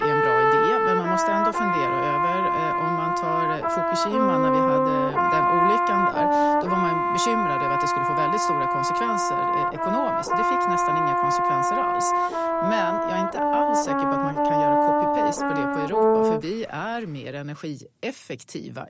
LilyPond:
\new Staff \with { instrumentName = "trombone" } { \time 4/4 \tempo 4 = 117 a'2 e'4 f'4~ | f'2. e'4 | c'2 f'2 | d'4 f'2.~ |
f'2. e'4 | f'1 | e'2 d'4 cis'4 | d'2 cis'4 a4 | }